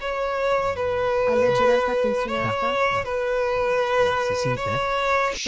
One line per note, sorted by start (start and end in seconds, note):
0.00 0.76 C#5
0.76 2.28 B4
2.28 3.04 C#5
3.04 4.56 B4
4.56 5.33 C#5